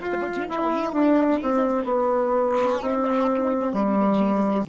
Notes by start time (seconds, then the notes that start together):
0.00 F4
0.49 E4
0.92 D4
1.42 C4
1.84 B3
2.82 C4
3.73 G3